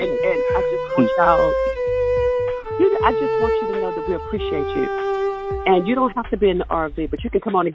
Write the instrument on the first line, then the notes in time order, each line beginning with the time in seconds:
violin
0.00 B4
0.88 C5
1.75 B4
2.63 A4
4.36 G4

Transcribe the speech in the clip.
and, and I just want y'all, you know, I just want you to know that we appreciate you. And you don't have to be in the RV, but you can come on and